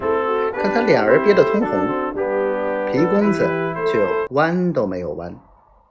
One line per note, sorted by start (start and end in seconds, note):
0.00 0.53 A3
0.00 0.52 C4
0.00 0.25 E4
0.00 0.53 A4
0.27 0.54 F#4
0.53 1.05 B3
0.53 1.06 D4
0.53 1.60 G4
0.53 1.06 B4
1.05 1.32 C4
1.05 1.59 E4
1.05 1.61 C5
1.33 1.59 A3
1.59 2.13 D4
1.59 1.87 D4
1.59 2.12 F#4
1.59 2.14 A4
1.87 2.14 C4
2.12 2.94 G3
2.12 3.20 B3
2.12 3.19 D4
2.12 2.96 G4
2.96 3.22 F#3
2.96 3.20 A4
3.20 3.76 E3
3.20 4.27 E4
3.20 3.75 G4
3.20 3.74 B4
3.74 4.27 A3
3.74 4.27 A4
3.74 4.27 C5